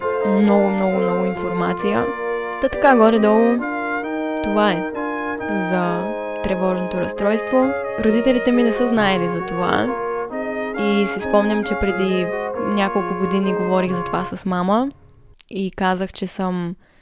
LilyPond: <<
  \new Staff \with { instrumentName = "trumpet" } { \time 4/4 \tempo 4 = 134 f''1 | d''2. dis''4 | f''4 g''2 gis''4 | g''4 gis''2. |
dis''4 f''8 dis''2~ dis''8 | cis''2. dis''4 | f''4 gis''4 f''4 dis''4 | cis''2 c''4 cis''4 | }
  \new Staff \with { instrumentName = "horn" } { \time 4/4 c''4 ais'4 c''4 a'4 | ais'2 d''4 c''4 | ais'1~ | ais'4 c''2.~ |
c''4 cis''2 c''4 | gis'4 ais'2 gis'4~ | gis'2~ gis'8 cis''8 c''4~ | c''8 ais'8 gis'2. | }
  \new Staff \with { instrumentName = "trombone" } { \time 4/4 f'8 dis'8 d'4 c'4 f'4~ | f'2 g'2 | f'4 dis'2 f'4 | dis'1 |
gis'2 ais'4 gis'8 fis'8 | f'4 fis'4 f'4 dis'4 | cis'4 dis'4 cis'8 gis'4 fis'8 | f'2 dis'4 f'4 | }
  \new Staff \with { instrumentName = "tuba" } { \time 4/4 a4 ais4 a4 f4 | ais2 b4 c'4 | d'4 dis'2 d'4 | dis'4 gis2.~ |
gis4 cis'4 fis4 gis4 | cis4 fis8 gis8 ais4 c'4 | cis'4 c'4 cis'8 f8 gis4 | ais4 f8 fis8 gis4 cis4 | }
>>